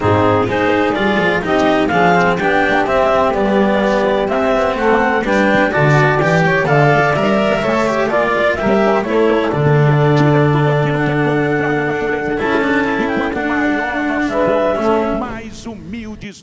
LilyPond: <<
  \new Staff \with { instrumentName = "clarinet" } { \time 4/4 \tempo 4 = 126 gis'4 c''4 d''4 dis''4 | f''4 g''4 e''4 d''4~ | d''4 e''4 fis''4 g''4 | a''4 g''4 f''4 e''4~ |
e''4 d''4 e''4 cis''4 | d''2. fis''4~ | fis''2 a''4. g''8 | fis''2 e''2 | }
  \new Staff \with { instrumentName = "saxophone" } { \time 4/4 dis'4 gis'2 g'4 | gis'4 g'2.~ | g'2 a'4 b'4 | d''4. cis''8 d''2 |
cis''4 d''4 ais'4 a'4~ | a'1~ | a'1~ | a'2 b'4 a'4 | }
  \new Staff \with { instrumentName = "cello" } { \time 4/4 c'4 dis'4 f'4 dis'4 | d'8 c'8 d'4 c'4 b4~ | b4 c'2 d'4 | fis'4 g'4 a'4 ais'4 |
a'8 g'8 f'4 g'4 e'4 | d'1~ | d'2 e'8 d'8 e'4 | d'2. cis'4 | }
  \new Staff \with { instrumentName = "double bass" } { \time 4/4 gis,4 gis4 g8 f8 c'4 | f4 b4 c'4 g4~ | g4 c'8 b8 a4 g4 | d4 e4 d4 g4 |
a4 ais4 g4 a4 | d1~ | d4 d'4 cis'2 | d'2 gis4 a4 | }
>>